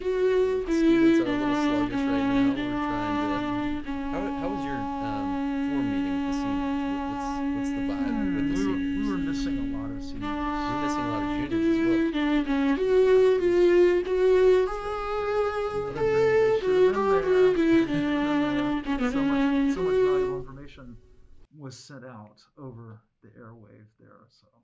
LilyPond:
\new Staff \with { instrumentName = "viola" } { \time 4/4 \tempo 4 = 94 fis'4 e'4 d'4 cis'4 | d'2 cis'2~ | cis'1~ | cis'1 |
d'2 e'4 d'8 cis'8 | fis'4 f'4 fis'4 gis'4~ | gis'4 a'4 fis'8 g'8 fis'8 e'8 | d'4. cis'16 b16 cis'4 fis'4 | }